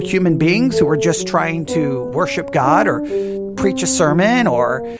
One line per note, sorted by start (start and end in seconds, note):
0.00 0.23 F#3
0.23 0.71 E3
0.71 1.17 A3
1.17 1.65 F#3
1.68 2.15 B3
2.15 2.62 C#4
2.63 3.08 D4
3.08 3.56 G3
3.56 4.04 C4
4.05 4.51 F3
4.51 4.97 A#3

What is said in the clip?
human beings who are just trying to worship God or preach a sermon or,